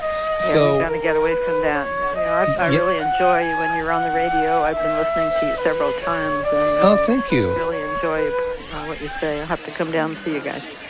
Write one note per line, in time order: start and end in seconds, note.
0.00 0.86 D#5
0.86 1.28 A#4
1.28 1.71 B4
1.73 2.14 C#5
2.14 2.57 D#5
2.58 2.99 C#5
2.99 3.40 F#5
3.40 3.83 G#5
3.86 4.71 F#5
4.71 5.57 E5
5.57 6.00 B4
6.00 6.43 C#5
6.43 7.07 D5
7.07 7.28 C#5
7.28 7.71 B4
7.71 8.14 C#5
8.16 8.59 B4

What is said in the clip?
Yeah, so we've got to get away from that. You know, I, I Yeah. really enjoy you when you're on the radio. I've been listening to you several times, and Oh, um, thank you. really enjoy uh, what you say. I'll have to come down and see you guys.